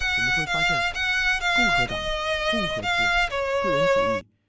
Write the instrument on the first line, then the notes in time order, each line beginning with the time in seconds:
violin
0.00 F#5
0.46 F5
0.94 F#5
1.40 F5
1.88 D#5
2.82 F5
3.30 C#5